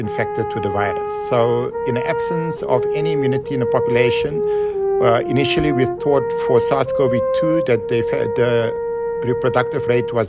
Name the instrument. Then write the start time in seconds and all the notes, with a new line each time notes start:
horn
0.02 G#4
1.71 A#4
2.57 G#4
3.43 A#4
4.29 G#4
4.71 G4
5.14 F4
5.97 A#4
6.84 C5
7.72 A#4